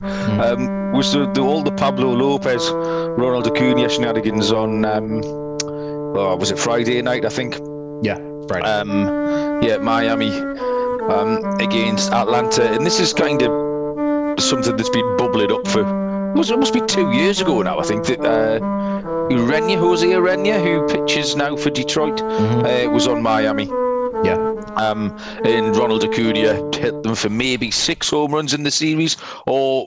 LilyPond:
\new Staff \with { instrumentName = "bassoon" } { \time 4/4 \tempo 4 = 71 g2. e4 | d4 a,4 d2~ | d2~ d8 d'4 cis'8~ | cis'8 b8 a8 g4 a4 d8~ |
d8 d'8 c'8 b4 g4 a8 | g8 fis8 e8 d8 g8 e8 a4 | d2 a4 d'8 cis'8 | b8 a8 gis4 a4 d4 | }